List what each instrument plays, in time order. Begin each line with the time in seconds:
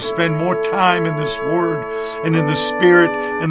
0.00 tuba A3, trombone E4, horn A4, trumpet C#5
2.31 tuba B3, trombone D4, trumpet D5
2.89 horn G#4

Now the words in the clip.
spend more time in this Word and in the Spirit and